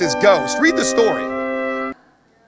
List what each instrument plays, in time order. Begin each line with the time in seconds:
0.00 tuba B3, trombone D4, horn D5, trumpet G5
0.66 tuba C4, trombone G4, horn C5, trumpet D#5
1.28 trumpet E5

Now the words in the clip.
his ghost. Read the story.